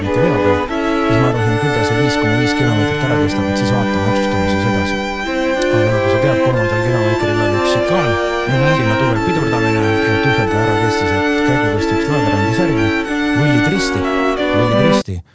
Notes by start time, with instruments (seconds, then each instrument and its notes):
0.00 cello B3, viola D4, violin G#4 B4
0.67 cello C#4, viola E4, violin A4 E5
1.32 cello D4, viola D4, violin F#5
2.64 cello D3
3.27 cello G3, violin B4 G5
5.24 cello C4, viola E4, violin C5
5.54 cello D4, viola F4
5.89 cello E4, viola G4
6.21 cello C4, viola E4
6.53 cello F4, viola F4, violin A5
6.88 cello E4
7.19 cello D4, violin D5
7.52 cello C4
7.83 cello A#3, violin G5
8.50 cello C4, viola E4, violin C5
8.84 violin A#4
9.14 cello C#4, violin A4 A5
9.82 violin G5
10.47 cello D4, violin F#5
11.13 viola D4
11.76 cello C#4, viola E4, violin A5
12.09 viola D4
12.41 viola E4
12.76 violin G5
13.04 viola D4, cello D4, violin F#5
13.71 cello A#3, viola C#4, violin F#4
14.04 violin E5
14.36 cello B3, viola D4, violin D5
14.70 cello G3, viola B3, violin B4